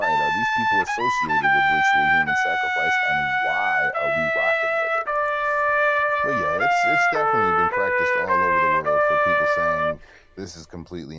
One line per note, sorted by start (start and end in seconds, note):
0.00 0.84 A5
0.86 0.99 G#5
0.99 1.27 B5
1.28 1.42 A5
1.42 2.26 G5
2.26 3.93 F#5
3.93 5.05 E5
5.06 6.59 D5
6.59 7.14 F5
7.14 7.71 A4
7.71 8.27 B4
8.28 8.84 C5
8.85 9.97 D5